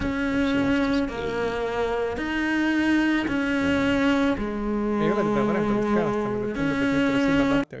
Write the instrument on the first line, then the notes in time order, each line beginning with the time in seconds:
cello
0.00 C#4
1.08 A#3
2.17 D#4
3.27 C#4
4.37 G#3
6.55 C#4